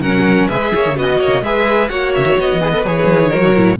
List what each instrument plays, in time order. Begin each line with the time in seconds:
0.00 cello F#3, viola C#4, violin A#4 F#5
0.48 cello G#3, viola G#4, violin B4 E5
0.74 cello A#3, violin C#5
0.95 cello B3, viola F#4, violin D#5
1.19 cello A#3, violin C#5
1.42 cello G#3, viola G#4, violin B4 E5
1.89 cello A#3, viola F#4, violin C#5 F#5
2.14 violin E5
2.38 cello B3, violin D#5
2.61 viola G#4, violin B4
2.72 viola A4
2.86 cello E3, viola G#4, violin C#5
3.28 cello F#3, viola F#4, violin A#4
3.56 viola E4